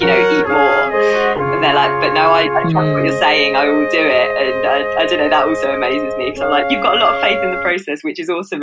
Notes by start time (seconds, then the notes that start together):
0.00 F#3 A#4 C#5 F#5
0.45 C#4 G#4 F5
0.90 G#3 C5 D#5
1.13 F#4
1.36 C#3 F4 G#4 C#5
2.71 G#3 G#4 C5 D#5
6.34 C#4 C#5 F5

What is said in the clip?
you know, eat more and they're like, but no, I, I trust mm. what you're mm. saying. I will do it. And I, I don't know, that also amazes me because I'm like, you've got a lot of faith in the process, which is awesome.